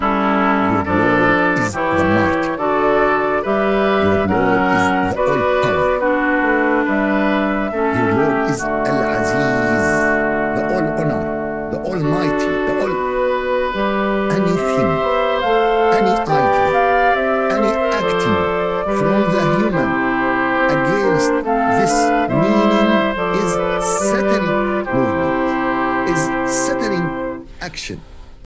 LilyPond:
<<
  \new Staff \with { instrumentName = "flute" } { \time 4/4 \tempo 4 = 70 a'4 d''4 cis''4 d''4 | e''4 fis''4 d''4 b'4 | e''2 d''2~ | d''1~ |
d''4 e''4 f''4 g''8 f''8 | e''4 d''2 c''4~ | c''4 f''4 e''4 d''4~ | d''4 c''2. | }
  \new Staff \with { instrumentName = "oboe" } { \time 4/4 e'4 a'4 g'4 a'4 | b'4 ais'4 b'4 fis'4 | b'4 a'8 g'8 fis'2~ | fis'2 a'4 b'4~ |
b'4 c''2 d''4~ | d''8 c''4. b'4 g'4~ | g'4 a'8 b'8 c''4. b'16 a'16 | b'4 g'2. | }
  \new Staff \with { instrumentName = "clarinet" } { \time 4/4 cis'4 d'4 e'4 fis'4 | g'4 cis'4 fis'4 d'4~ | d'4 cis'4 a2~ | a2 fis'2 |
g'2 a'4 g'4~ | g'8 a'16 ais'16 a'4 g'8 f'8 e'4~ | e'8 d'8 c'8 d'8 e'4 a'4 | g'8 f'8 e'2. | }
  \new Staff \with { instrumentName = "bassoon" } { \time 4/4 g4 f4 e4 d4 | g4 fis4 b4. a8 | g4 a4 d2~ | d2 d'4 b4 |
g4 c'8 b8 a4 b4 | c'4 f4 g4 c4 | c'8 ais8 a4 g4 f4 | g4 c2. | }
>>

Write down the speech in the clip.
your Lord is the mighty your Lord is the all power your Lord is Al-Aziz the all honor the almighty the all anything any idea any acting from the human against this meaning is satanic movement, is satanic action.